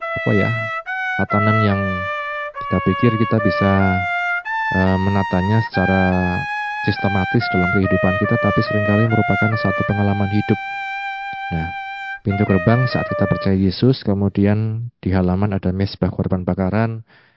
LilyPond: \new Staff \with { instrumentName = "trumpet" } { \time 4/4 \tempo 4 = 142 e''2 fis''4 e''4 | d''2 cis''2 | d''4 f''4. a''4 ais''8~ | ais''4. g''4 gis''4.~ |
gis''8 g''4 f''4 dis''4 d''8~ | d''8 dis''4 f''4 d''4 g''8~ | g''1~ | g''4 f''8 dis''8 d''8 dis''8 d''4 | }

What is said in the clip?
apa ya tatanan yang kita pikir kita bisa uh, menatanya secara sistematis dalam kehidupan kita, tapi sering kali merupakan satu pengalaman hidup. Nah, pintu gerbang saat kita percaya Yesus, kemudian di halaman ada mesbah korban bakaran,